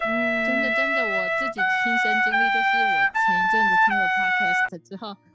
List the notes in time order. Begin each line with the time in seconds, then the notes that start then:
0.00 E5
1.57 F#5
2.31 G5
3.14 A5
3.90 F#5